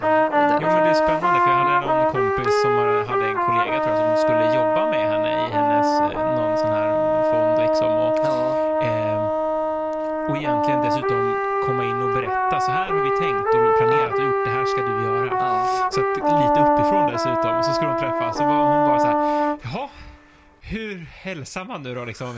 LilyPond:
\new Staff \with { instrumentName = "trombone" } { \time 4/4 \tempo 4 = 98 dis'8 d'8 dis'4 f'4 dis'8 g'8 | gis'4 g'8 f'8 dis'2~ | dis'4 d'4 dis'2~ | dis'1~ |
dis'4 d'4 g'2 | fis'4 g'4 a'4 g'4~ | g'4 fis'4 g'8 d'4. | e'2 d'2 | }